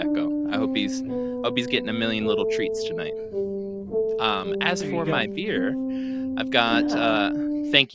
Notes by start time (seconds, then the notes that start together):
0.00 D4
0.52 C4
1.08 B3
2.21 A3
3.31 G3
3.90 A3
4.43 G3
5.54 C4
6.68 D4